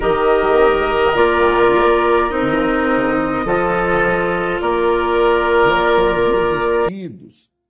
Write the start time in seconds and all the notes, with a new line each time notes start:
0.00 D#3 G4 A#4 D#5
1.14 A#3 F4 D5
2.29 C4 D#4 D#5
3.45 F3 F4 A4
4.60 A#3 A#4 D5